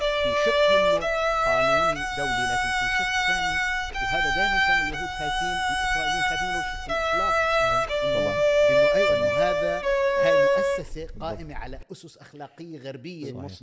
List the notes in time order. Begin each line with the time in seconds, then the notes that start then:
0.00 D5
1.01 E5
1.94 F#5
3.93 G5
4.93 F#5
6.88 E5
7.88 D5
9.82 C#5